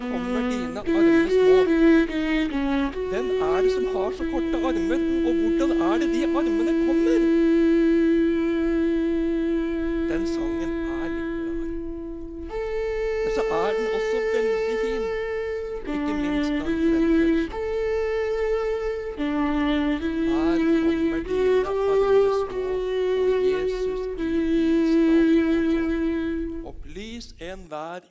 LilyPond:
\new Staff \with { instrumentName = "viola" } { \time 4/4 \tempo 4 = 72 b4 e'8 fis'8 e'8 dis'8 cis'8 fis'8~ | fis'4 e'2.~ | e'1~ | e'2. a'4~ |
a'2. d'4 | e'4 a'2 d'4 | e'4. fis'8 g'4 fis'4~ | fis'4 e'2. | }